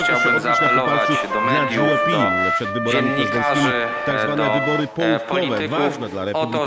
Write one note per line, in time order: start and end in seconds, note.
0.00 0.43 F5
0.45 0.83 E5
0.83 1.27 D5
1.30 1.74 C5
1.75 2.18 D5
2.18 2.62 E5
2.63 4.38 D5
4.38 4.81 E5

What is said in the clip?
to się chciałbym odbyć na zaapelować poparciu do dla mediów, GOP do przed wyborami prezydenckimi, dziennikarzy, tak zwane wybory e, połówkowe, polityków ważne dla o to,